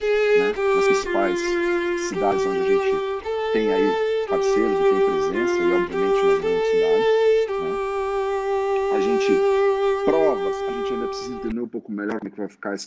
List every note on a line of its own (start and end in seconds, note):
0.00 0.54 G#4
0.56 1.05 G4
1.05 2.12 F4
2.13 3.20 G4
3.23 4.27 A4
4.27 5.34 G4
5.34 5.87 F4
5.92 6.42 G4
6.42 7.48 A4
7.48 11.49 G4